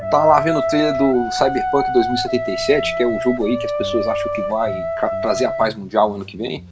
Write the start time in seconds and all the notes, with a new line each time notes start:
0.00 E5
1.13 F#5
2.26 E5
3.39 D5
4.55 E5